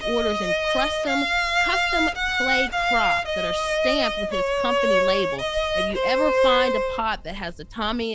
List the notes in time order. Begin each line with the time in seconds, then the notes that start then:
0.00 D#5
1.06 F5
2.15 F#5
2.72 F5
3.25 D#5
4.31 C#5
5.38 D#5
5.95 C5